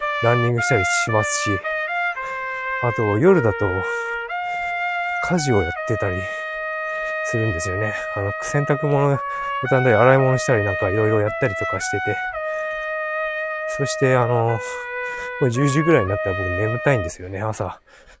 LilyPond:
\new Staff \with { instrumentName = "trumpet" } { \time 4/4 \tempo 4 = 112 d''4 f''4 d''4 dis''8 f''8 | c''2 ais'2 | f''2 fis''8. dis''4~ dis''16~ | dis''1~ |
dis''4 cis''4 fis''4 dis''4~ | dis''4 e''4 fis''4 dis''4~ | dis''2. b'4~ | b'4 cis''4 dis''2 | }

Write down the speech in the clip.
ランニングしたりしますし、あと夜だと、家事をやってたりするんですよね。あの、洗濯物畳んだり、洗い物したりなんかいろいろやったりとかしてて、そして、あの、もう10時ぐらいになったら僕眠たいんですよね、朝。